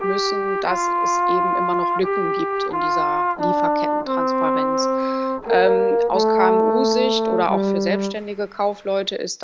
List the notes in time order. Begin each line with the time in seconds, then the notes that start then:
0.00 G4
0.66 F4
2.03 G4
2.72 F4
3.37 D4
4.05 C4
5.46 A#3
6.11 A3
7.47 G3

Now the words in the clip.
müssen, dass es eben immer noch Lücken gibt in dieser Lieferkettentransparenz. Ähm, aus KMU-Sicht oder auch für selbstständige Kaufleute ist